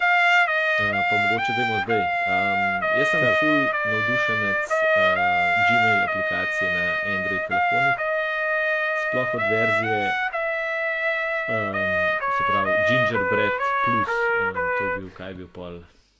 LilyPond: \new Staff \with { instrumentName = "trumpet" } { \time 4/4 \tempo 4 = 128 f''4 dis''4 f''4 g''4 | f''2 dis''2 | d''2 dis''4 f''4~ | f''4 dis''2. |
f''4 dis''2. | e''4 fis''4 e''2~ | e''4 dis''4 cis''4 dis''4 | b'4 cis''4 ais'4 b'4 | }